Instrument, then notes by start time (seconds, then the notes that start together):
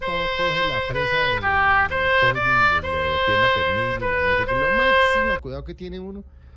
oboe
0.01 C5
0.94 B4
1.42 G4
1.90 C5
2.34 D5
2.83 C5
4.00 B4
4.47 C5